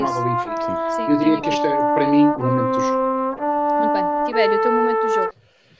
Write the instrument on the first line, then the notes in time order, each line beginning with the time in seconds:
trombone
0.00 F4
0.46 E4
1.41 D4
2.40 C4
3.37 D4
4.32 A4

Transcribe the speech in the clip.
lado ao Benfica. Sim. Sim, Eu diria que este é para mim o momento do jogo. Muito bem, Tibério, o teu momento do jogo.